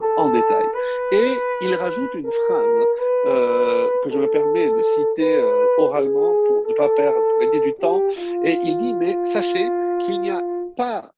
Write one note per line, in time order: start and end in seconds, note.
0.00 0.74 A4
0.74 2.22 B4
2.24 2.97 A#4
2.97 4.08 B4
4.10 5.18 A4
5.18 5.92 B4
5.94 6.64 G#4
6.64 7.75 A4
7.78 8.15 G4
8.16 10.75 F4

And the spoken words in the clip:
en détail. Et il rajoute une phrase euh, que je me permets de citer oralement pour ne pas perdre, pour gagner du temps. Et il dit, mais sachez qu'il n'y a pas